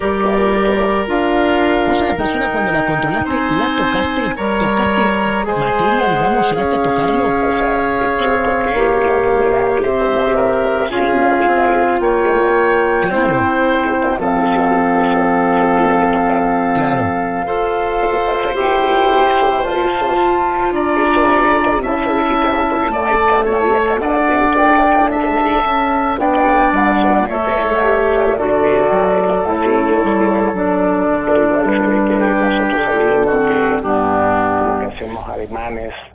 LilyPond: <<
  \new Staff \with { instrumentName = "flute" } { \time 4/4 \tempo 4 = 55 d''4 f''4 g''4 gis''4 | ais''4 gis''8 fis''8 f''2~ | f''4 e''4 f''4 g''4~ | g''4 f''2.~ |
f''4 g''4 a''4 ais''4 | a''2 fis''8 g''8 a''4 | g''8 fis''8 e''4 d''4 cis''4 | d''4 b'4 a'4 g'4 | }
  \new Staff \with { instrumentName = "oboe" } { \time 4/4 ais'2. c''4 | cis''4 c''4 cis''2~ | cis''4 c''8 ais'8 gis'4 cis''4 | c''4 a'2. |
c''2. d''4 | e''4 d''8 cis''8 d''4 e''4 | d''4 cis''4 a'2~ | a'4. g'4 fis'8 d'4 | }
  \new Staff \with { instrumentName = "clarinet" } { \time 4/4 g'4 f'4 dis'2 | ais'4 gis'2. | g'2 f'2 | e'4 c'2. |
a'4 g'4 f'2 | e'4 a'2. | d'4 a'8 g'8 fis'4 e'4 | d'2~ d'8 c'8 b4 | }
  \new Staff \with { instrumentName = "bassoon" } { \time 4/4 g4 d'4 dis'4 c'4 | g4 gis4 cis'4. c'8 | ais4 c'4 cis'8 c'8 ais4 | c'4 f2. |
f'4 e'4 f'4 d'4 | cis'4 a4 d'4. cis'8 | b8 g8 a4 d8 fis8 a8 g8 | fis8 d8 g4 d4 g,4 | }
>>